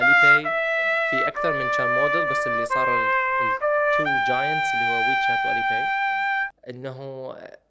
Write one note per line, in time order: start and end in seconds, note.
0.00 0.41 F5
0.44 1.33 E5
1.35 2.69 D5
2.69 3.59 C5
3.60 4.04 D5
4.04 6.50 G5